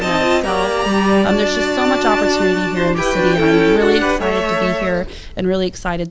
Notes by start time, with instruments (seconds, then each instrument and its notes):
0.00 cello C4, viola D#4, violin D#5 A5
0.22 viola F4
0.42 cello A#3, viola G4, violin D5 A#5
0.85 cello G3
1.27 cello D4, viola F#4, violin A5
2.75 violin C5
2.94 cello E4, viola G4, violin B4 G5
3.14 cello D4, viola F#4
3.36 cello C#4, viola E4, violin A4
3.78 cello D4, viola F#4, violin F#5
3.99 viola G4, violin B4
4.19 cello A3, viola A4, violin C#5 E5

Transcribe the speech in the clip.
and of itself. Um, there's just so much opportunity here in the city, and I'm really excited to be here and really excited